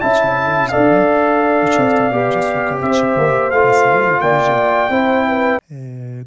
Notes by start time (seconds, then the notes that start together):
0.00 C#4 E4 E5 A5
0.68 A4 D5 F5
0.76 D4
1.77 C4
2.11 B3 G4
2.81 C4 C5 E5
3.17 A#3
3.50 A3 F4 F5
4.20 A#3 D5 G5
4.89 C4 E4 C5
5.27 B4